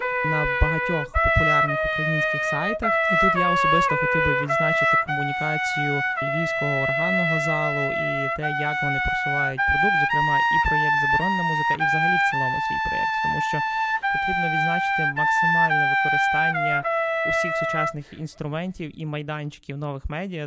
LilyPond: \new Staff \with { instrumentName = "trumpet" } { \time 4/4 \tempo 4 = 107 b'2 e''4 dis''4~ | dis''4 e''4 cis''4 b'4 | e''4 fis''2 e''4~ | e''2. fis''4~ |
fis''4 g''4 ais''4 a''4 | ais''4 g''4 a''2~ | a''4 g''2 a''4 | g''4. f''8 e''2 | }